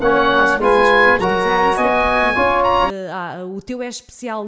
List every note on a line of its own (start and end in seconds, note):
0.00 0.58 A#3
0.00 0.60 C#4
0.00 0.60 C#5
0.00 0.58 F#5
0.58 1.16 G#3
0.58 1.19 F4
0.58 1.19 B4
0.58 1.20 G#5
1.19 1.77 F#3
1.19 2.35 F#4
1.19 1.75 A#4
1.19 1.77 A#5
1.75 2.35 B3
1.75 2.33 D#5
1.75 2.63 G#5
2.33 2.90 C#4
2.33 2.90 F4
2.33 2.90 C#5
2.63 2.90 A#5